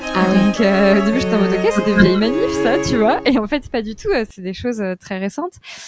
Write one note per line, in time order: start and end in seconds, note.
0.00 0.55 C4
0.00 0.54 D#4
0.00 0.55 D#5
0.00 0.55 G#5
0.54 1.11 C#4
0.54 1.09 G#4
0.54 1.65 C#5
0.54 1.11 E5
1.11 1.64 F#3
1.11 1.64 A4
1.11 2.20 D#5
1.64 2.19 G#3
1.64 1.92 G#4
1.64 2.20 C5
1.95 2.20 F#4
2.20 3.31 C#3
2.20 3.30 E4
2.20 3.30 G#4
2.20 3.30 C#5